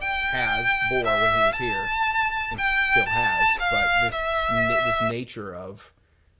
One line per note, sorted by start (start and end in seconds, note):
0.00 1.03 G5
1.05 1.52 E5
1.52 2.55 A5
2.57 3.06 G5
3.06 3.57 A5
3.59 4.10 F5
4.11 5.11 E5